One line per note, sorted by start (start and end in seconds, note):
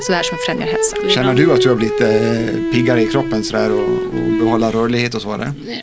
0.00 0.58 B4
0.62 0.90 A4
0.90 1.19 G#4
1.19 1.76 F#4
1.76 2.35 G#4
2.35 3.51 E4
3.52 4.11 F#4
4.11 4.69 E4